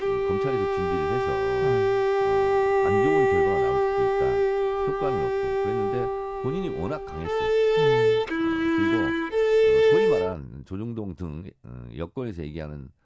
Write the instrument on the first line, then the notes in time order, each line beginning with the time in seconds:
violin
0.00 G4
7.24 A4
8.29 E4
9.30 A4